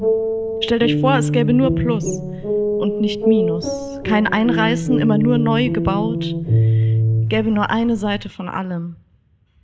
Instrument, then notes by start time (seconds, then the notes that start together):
tuba
0.00 A3
0.80 D3
1.61 E3
2.04 F#3
2.43 G#3
3.21 A3
3.63 C#4
4.04 F#3
4.44 E3
4.85 D3
5.65 E3
6.48 A2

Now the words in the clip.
Stellt euch vor, es gäbe nur Plus, und nicht Minus. Kein Einreißen, immer nur neu gebaut. Gäbe nur eine Seite von allem.